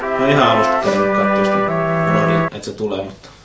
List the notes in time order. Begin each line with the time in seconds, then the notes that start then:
0.00 C4 E4 G4 E5
0.41 F4 A4
0.81 G3 G4 B4 D5
1.66 E3 C#5 E5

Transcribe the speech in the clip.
Mä ihan alusta kerännyt katsoa sitä. Unohdin, että se tulee, mutta